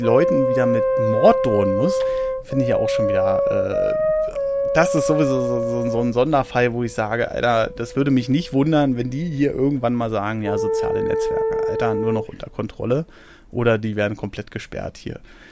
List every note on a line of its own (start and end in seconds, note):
0.00 2.45 C5
2.48 3.70 C#5
3.70 4.31 D#5
4.32 6.16 C#5
6.16 10.43 B4
10.43 12.27 A4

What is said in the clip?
Leuten wieder mit Mord drohen muss, finde ich ja auch schon wieder. Äh, das ist sowieso so, so, so, ein Sonderfall, wo ich sage, Alter, das würde mich nicht wundern, wenn die hier irgendwann mal sagen, ja, soziale Netzwerke, Alter, nur noch unter Kontrolle oder die werden komplett gesperrt hier.